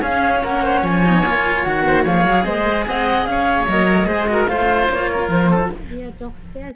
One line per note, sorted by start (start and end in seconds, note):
0.00 0.42 C#4
0.00 1.03 C#4
0.00 0.41 G#4
0.00 0.43 F5
0.43 0.82 A#3
0.43 0.63 A#4
0.43 0.84 F#5
0.63 0.80 C5
0.80 1.22 F3
0.80 1.82 C#5
0.80 1.63 G#5
1.04 1.24 D#4
1.24 1.64 A#3
1.24 1.66 F4
1.63 2.05 D#3
1.63 2.05 F#4
1.63 2.03 F#5
1.86 2.03 C5
2.03 2.24 F3
2.03 3.67 G#4
2.03 2.43 C#5
2.03 2.44 F5
2.24 2.44 F#3
2.44 2.85 G#3
2.44 2.85 C5
2.44 2.85 D#5
2.87 3.26 C4
2.87 3.28 D#5
2.87 3.25 F#5
3.25 3.67 C#4
3.25 4.07 C#5
3.25 3.65 F5
3.67 4.07 F#3
3.67 4.06 A#4
3.67 4.47 D#5
4.06 4.48 G#3
4.06 4.26 G#4
4.06 4.28 C5
4.27 4.47 F#4
4.27 4.49 A#4
4.47 4.88 A3
4.47 5.70 F4
4.47 5.10 C5
4.47 4.87 F5
4.89 5.28 A#3
4.89 5.30 C#5
5.12 5.50 A#4
5.28 5.68 F3
5.28 5.71 C5
5.50 5.70 A4